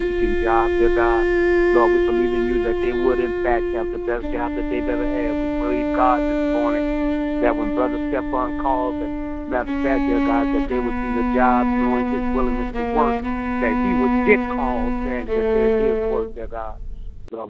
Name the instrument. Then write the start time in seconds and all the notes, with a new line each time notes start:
viola
0.00 F4
4.22 D4
9.65 C#4
10.69 B3
12.73 A#3
13.23 B3
15.27 A3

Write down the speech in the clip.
seeking jobs, dear God. Lord, we believe in you that they would, in fact, have the best job that they've ever had. We believe, God, this morning that when Brother Stefan calls, and matter of fact, dear God, that they would be the jobs knowing his willingness to work, that he would get calls saying that there is work, dear God. Lord,